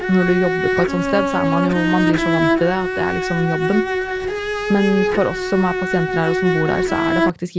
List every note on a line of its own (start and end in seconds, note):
0.00 0.86 F#4
0.86 1.72 C#4
1.72 2.15 D#4
2.17 2.58 E4
2.58 4.28 F#4
4.28 5.14 G#4
5.15 6.86 F#4
6.88 7.30 E4